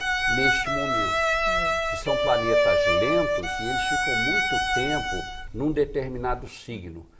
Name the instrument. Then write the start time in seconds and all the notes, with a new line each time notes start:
violin
0.00 F#5
0.65 E5
2.05 D5
3.42 F#5